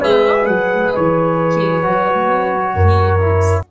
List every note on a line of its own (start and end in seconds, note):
0.00 0.47 G#3
0.00 1.82 G#4
0.00 2.73 B4
0.00 0.46 E5
0.46 0.92 F#3
0.46 0.91 F#5
0.95 1.85 E3
0.95 3.63 C#5
1.82 2.74 F#3
1.82 3.19 F#4
2.74 3.63 F#2
2.74 3.63 A#4
3.20 3.63 E4